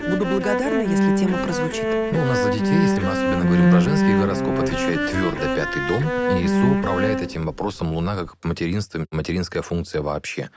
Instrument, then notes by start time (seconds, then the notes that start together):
cello
0.00 D4
0.22 C4
0.41 B3
0.64 A3
0.85 G3
1.31 C4
1.49 B3
1.71 A3
2.16 B3
2.57 G3
3.02 C4
3.42 F3
3.85 G3
4.28 C3
4.71 C4
4.93 D4
5.12 E4
5.38 C4
5.58 F4
6.03 B3
6.41 G3
6.83 C4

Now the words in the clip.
Буду благодарна, если тема прозвучит. Ну, у нас за детей, если мы особенно говорим про женский гороскоп, отвечает твердо пятый дом, и соуправляет этим вопросом Луна как материнство, материнская функция вообще.